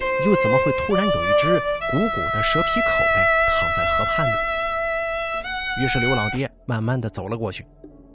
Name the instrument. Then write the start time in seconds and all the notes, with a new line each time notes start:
violin
0.00 C5
0.90 D5
1.80 E5
5.43 F#5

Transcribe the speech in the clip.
又怎么会突然有一只鼓鼓的蛇皮口袋躺在河畔呢？于是刘老爹慢慢的走了过去，